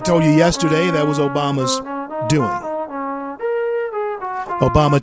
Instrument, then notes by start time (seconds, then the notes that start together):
trombone
0.00 D#4
0.53 C#4
1.57 C4
1.83 C#4
2.09 D#4
2.38 F4
2.62 D#4
2.88 C#4
3.39 A#4
3.92 G#4
4.20 F#4
4.48 F4